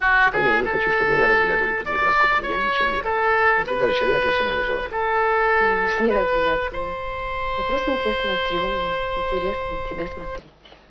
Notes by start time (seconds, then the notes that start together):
0.00 F#4
0.32 G#4
0.64 A4
1.85 D5
2.42 C#5
3.03 A4
3.66 B4
4.91 A4
6.09 B4
6.72 C5